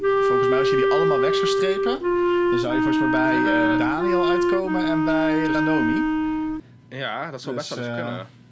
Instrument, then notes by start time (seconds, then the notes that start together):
clarinet
0.00 G4
2.00 F4
2.66 D#4
3.97 F4
4.63 D#4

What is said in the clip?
volgens mij als je die allemaal weg zou strepen... Dan zou je volgens mij bij uh, Daniel uitkomen en bij dus, Ranomi. Ja, dat zou dus, best wel eens uh, kunnen.